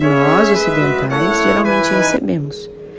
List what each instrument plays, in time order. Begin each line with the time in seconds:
0.00 bassoon C#4, horn G#4, trumpet C#5, violin E5
0.54 bassoon G#3, trumpet B4
0.79 horn F#4
1.09 bassoon A3, horn E4, trumpet C#5, violin F#5
1.62 bassoon E3, trumpet B4, violin G#5
1.90 horn D#4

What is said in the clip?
nós, ocidentais, geralmente recebemos.